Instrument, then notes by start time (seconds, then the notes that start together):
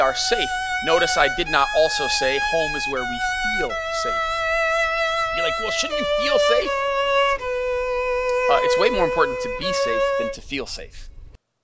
violin
0.00 F#5
1.45 G#5
2.96 F#5
3.69 E5
5.90 D5
6.64 C#5
7.38 B4
9.61 C#5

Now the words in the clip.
are safe. Notice I did not also say home is where we feel safe. You're like, well, shouldn't you feel safe? Uh, it's way more important to be safe than to feel safe.